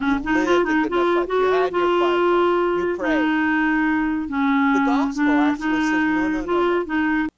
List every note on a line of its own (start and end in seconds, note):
0.00 0.19 C#4
0.24 0.45 D#4
0.45 0.64 F4
0.64 0.86 D#4
0.89 1.26 F4
1.26 1.69 F#4
1.70 2.99 F4
2.99 4.28 D#4
4.28 5.14 C#4
5.14 5.57 D4
5.57 6.43 D#4
6.44 6.85 F4
6.85 7.28 D#4